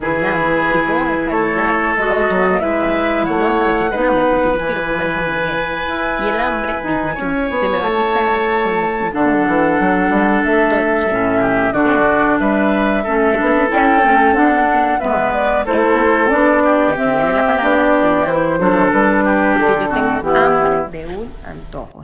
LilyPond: <<
  \new Staff \with { instrumentName = "flute" } { \time 4/4 \tempo 4 = 92 b'2 cis''4 dis''4 | e''4 fis''2 gis''4~ | gis''1 | a''2 fis''2 |
e''2 d''4 e''4~ | e''4 g''4 fis''4 e''8 d''8 | c''4 d''4 e''4 d''4 | c''4 b'4 a'4 g'4 | }
  \new Staff \with { instrumentName = "oboe" } { \time 4/4 gis'2 a'2 | b'4 cis''4 b'2~ | b'2. cis''4~ | cis''2 a'2~ |
a'4. g'8 fis'4 b'4 | a'2. b'4 | a'4. g'2~ g'8~ | g'8 a'4 g'4 fis'8 e'4 | }
  \new Staff \with { instrumentName = "clarinet" } { \time 4/4 e'2. fis'4 | e'2 dis'4 e'4~ | e'1~ | e'2 d'2~ |
d'4 cis'4 d'2 | cis'8 d'8 e'8 cis'8 d'4 b4 | e'4 d'4 c'4 d'4 | e'8 d'2 c'8 b4 | }
  \new Staff \with { instrumentName = "bassoon" } { \time 4/4 e2 a4 gis8 fis8 | gis4 a4 b4 e4~ | e4 e'4. dis'8 cis'8 b8 | a2 d8 e8 fis8 g8 |
a4 a,4 d4 g4 | a8 b8 cis'8 a8 d'4 gis4 | a4 b4 c'4 b4 | e8 fis8 g4 d4 e4 | }
>>